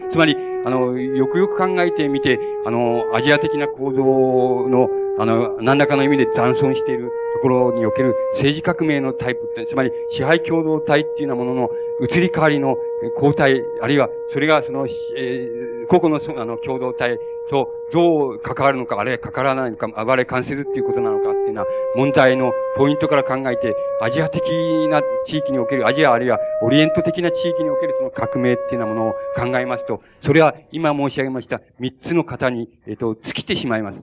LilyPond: \new Staff \with { instrumentName = "horn" } { \time 4/4 \tempo 4 = 64 fis'4 gis'2 a'4 | g'2 a'4. ais'8 | c''4 ais'2.~ | ais'1~ |
ais'1~ | ais'2 g'4 c''4~ | c''4 cis''4 c''4 cis''4 | dis''4 c''4 cis''2 | }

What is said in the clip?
つまり、あの、よくよく考えてみて、あの、アジア的な構造の、あの、何らかの意味で残存しているところにおける政治革命のタイプって、つまり支配共同体っていうようなものの移り変わりの交代、あるいはそれがその、えー、個々のあの共同体とどう関わるのか、あるいは関わらないのか、あるいは関せるっていうことなのかっていうのは問題のポイントから考えて、アジア的な地域における、アジアあるいはオリエント的な地域におけるその革命っていうようなものを考えますと、それは今申し上げました三つの型に、えっ、ー、と、尽きてしまいます。